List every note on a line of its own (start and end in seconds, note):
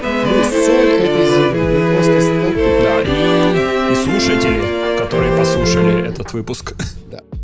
0.00 0.51 G#3
0.00 0.51 B3
0.00 0.51 B4
0.00 0.25 E5
0.25 0.50 D5
0.50 0.99 A3
0.50 1.01 E4
0.50 1.28 A4
0.50 1.01 C5
0.99 1.50 D3
0.99 1.52 F4
0.99 1.54 D5
1.28 1.52 B4
1.50 2.51 E3
1.50 3.06 E4
1.50 2.54 G#4
1.50 2.56 B4
2.54 3.05 A3
2.54 3.03 A4
2.54 3.04 C5
3.03 3.56 B3
3.03 3.53 D4
3.03 4.05 G4
3.03 3.53 D5
3.53 4.55 C4
3.53 4.07 C4
3.53 4.04 E5
4.07 4.58 A3
4.07 5.09 F4
4.07 4.58 F5
4.56 5.58 A#3
4.56 5.09 A#3
4.56 5.10 D5
5.10 5.60 E3
5.10 5.60 G4
5.10 6.11 C5
5.60 6.11 F3
5.60 6.12 A3
5.60 6.11 F4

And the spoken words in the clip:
мы соль этой земли. Мы просто столпы. Да, и, и слушатели, которые послушали этот выпуск. Да.